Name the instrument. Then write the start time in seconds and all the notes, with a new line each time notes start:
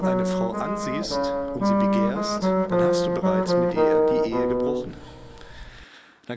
bassoon
0.00 F#3
0.51 G#3
1.09 C#3
1.59 G3
2.14 G#3
2.41 F#3
2.69 F3
3.21 F#3
3.46 F3
3.74 D#3
4.30 B2